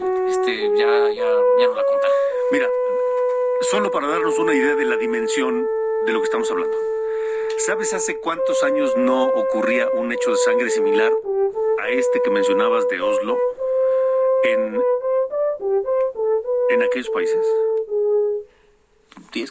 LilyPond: \new Staff \with { instrumentName = "horn" } { \time 4/4 \tempo 4 = 104 fis'4 gis'4 b'4 cis''4 | b'2. a'4~ | a'1~ | a'2~ a'8 c''4.~ |
c''4. b'4 a'4 g'8 | a'8 b'2 c''8 b'8 c''8~ | c''4. b'8 c''8 d''8 g'8 c''8 | a'8 b'4 a'4. gis'4 | }